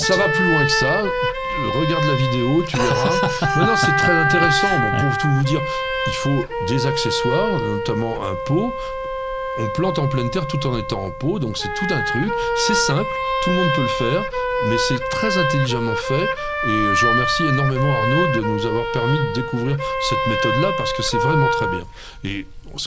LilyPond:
\new Staff \with { instrumentName = "oboe" } { \time 4/4 \tempo 4 = 88 a'4. b'8 c''2 | b'4 g'2. | c''4. ais'2~ ais'8 | c''1~ |
c''4 gis'4 ais'4 c''4~ | c''4 b'4 c''4 ais'8 c''8 | d''2 c''4 ais'4~ | ais'4 c''2 ais'4 | }